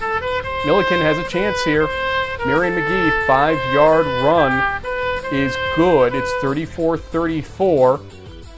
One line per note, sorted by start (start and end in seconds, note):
0.00 0.21 A4
0.21 0.42 B4
0.43 1.30 C5
1.32 1.75 B4
1.79 2.38 C5
2.38 2.60 A#4
2.61 3.47 A4
3.47 3.90 C5
3.91 4.34 B4
4.36 4.79 G4
4.83 5.22 B4
5.22 6.09 C5
6.09 6.53 B4